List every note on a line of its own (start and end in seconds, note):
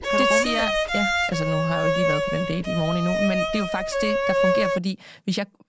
0.04 0.43 C#5
0.43 0.87 D#5
0.87 1.31 F5
1.31 2.62 C#5
2.64 3.91 D#5
3.91 4.78 C#5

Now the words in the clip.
Kan det du rumme siger, det? ja, altså nu har jeg jo ikke lige været på den date i morgen endnu, men det er jo faktisk det, der fungerer, fordi hvis jeg